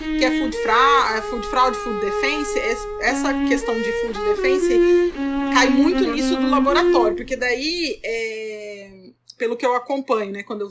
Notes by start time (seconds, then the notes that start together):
0.00 D#4
0.52 A#4
1.04 G#4
3.08 C#4
3.61 A#4
4.13 G#4
4.38 F#4
4.59 F4
5.15 C#4
5.91 C4
6.04 A#3
6.16 C4
6.69 F4